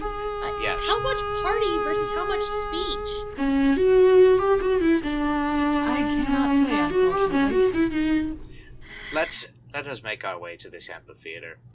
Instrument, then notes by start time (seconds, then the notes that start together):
viola
0.00 G#4
3.37 C#4
3.76 F#4
4.39 G4
4.60 F#4
4.80 E4
5.03 D4
6.26 C#4
6.69 D4
6.90 F#4
7.10 G4
7.30 C#4
7.50 F#4
7.73 E4
7.91 D#4